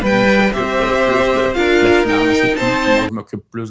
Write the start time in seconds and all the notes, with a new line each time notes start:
0.00 G3 B4 G5
0.53 C4 G4 C5 E5
1.53 D4 F4 A#4 F5
2.03 D#4 G5
2.56 C4 C5 A5